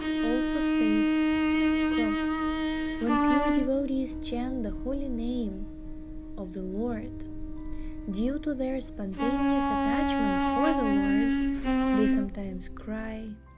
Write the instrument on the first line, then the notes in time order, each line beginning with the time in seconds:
viola
0.00 D#4
3.07 D4
3.67 D#4
9.17 C#4
11.63 C4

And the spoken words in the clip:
also states, quote, When pure devotees chant the holy name of the Lord, due to their spontaneous attachment for the Lord, they sometimes cry,